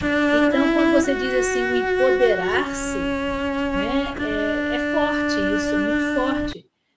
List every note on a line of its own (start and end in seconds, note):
0.01 0.51 D4
0.51 1.03 E4
1.03 2.59 F#4
2.59 4.16 C#4
4.17 6.52 D4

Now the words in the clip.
Então, quando você diz assim, o empoderar-se, né, é, é forte isso, é muito forte